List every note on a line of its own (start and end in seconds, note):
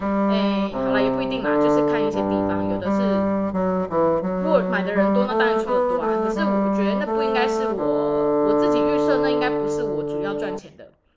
0.00 0.69 G3
0.72 1.41 C3
1.41 2.11 D3
2.11 2.82 G2
2.84 3.53 G3
3.53 3.88 F#3
3.89 4.21 E3
4.21 4.92 F#3
4.94 5.27 G3
5.27 5.63 A3
5.66 6.00 B3
6.00 6.34 A3
6.34 7.05 G3
7.05 7.75 A3
7.76 10.59 D3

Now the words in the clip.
哎，好了也不一定啦，就是看一些地方，有的是如果买的人多，那当然抽的多啊，可是我觉得那不应该是我我自己预设，那应该不是我主要赚钱的。